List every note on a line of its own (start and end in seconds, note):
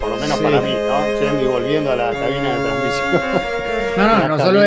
0.00 2.13 G#3
0.00 3.40 G#4
0.00 2.13 C5
0.00 2.11 D#5
2.11 2.98 C#3
2.11 4.06 C#5
2.11 4.25 F5
3.03 3.20 C#4
3.20 3.41 C4
3.42 3.64 A#3
3.42 4.26 A#4
3.67 3.84 A3
3.84 4.05 A#3
4.05 4.26 G#3
4.11 4.26 C5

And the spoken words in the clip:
Por lo menos para Sí. mí, ¿no? Yendo y volviendo a la cabina de transmisión, No, no, no solo cabina.